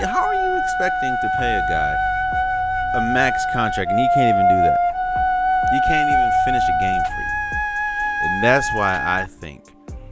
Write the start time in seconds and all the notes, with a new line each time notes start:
0.00 F#5
3.82 F5
4.91 F#5
7.07 G#5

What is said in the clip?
How are you expecting to pay a guy a max contract and he can't even do that? He can't even finish a game for you, and that's why I think